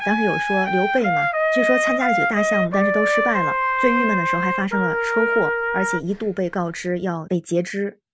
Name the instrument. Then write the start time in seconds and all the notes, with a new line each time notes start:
trumpet
0.00 G#5
0.66 G5
1.03 F5
1.33 D#5
2.00 F5
2.34 D#5
2.72 D5
3.34 C5
4.71 A#4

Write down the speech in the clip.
当时有说刘备嘛，据说参加了几个大项目，但是都失败了。最郁闷的时候还发生了车祸，而且一度被告知要被截肢。